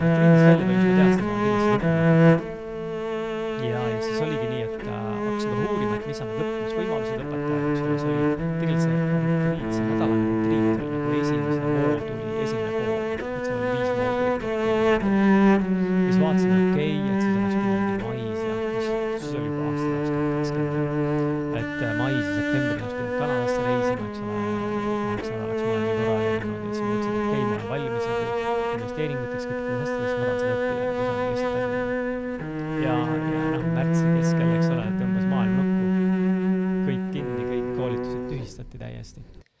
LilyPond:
\new Staff \with { instrumentName = "cello" } { \time 4/4 \tempo 4 = 50 e8 fis8 gis8 e8 a2 | gis4 a4 d4 e4 | a,4 d4 a4 b4 | a8 g8 fis4 g4 a4 |
d2 d'4 b4 | gis4 a4 gis4 ais4 | b2. dis4 | e4 fis2 b,4 | }